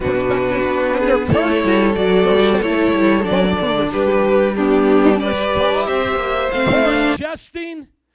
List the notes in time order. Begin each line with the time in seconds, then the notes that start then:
0.00 B2 D4 F#4 B4
0.67 B3
0.98 G#4
1.27 A3 E4 A4 C#5
1.63 G3
1.95 F#3 F#4 D5
2.29 G3
2.61 A3 E4 C#5
2.92 G3
3.22 F#3 D4 D5
3.60 D3
3.92 G3 G4 B4
4.55 B3 D4 G4
5.19 G4 B4 D5
5.87 C4 C5 E5
6.15 A#3
6.51 A3 C4 F5
6.85 D4